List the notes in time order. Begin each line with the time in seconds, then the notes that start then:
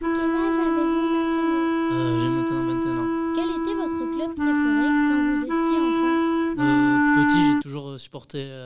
0.01 E4
4.36 D4
5.46 E4
6.56 D4